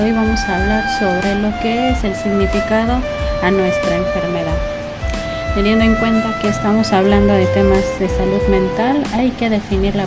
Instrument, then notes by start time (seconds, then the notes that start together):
violin
0.00 G5
1.50 F5
2.03 E5
3.01 D5
5.00 E5
6.99 C5
8.02 B4